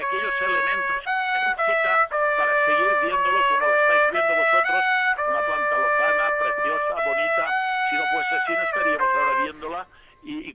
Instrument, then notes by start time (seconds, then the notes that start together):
trumpet
0.00 C#5
1.05 F#5
1.57 E5
2.11 D5
3.11 C#5
3.60 D5
4.13 E5
4.64 F#5
5.17 D5
6.96 E5
7.46 F#5
8.46 E5
8.72 D5
8.99 C5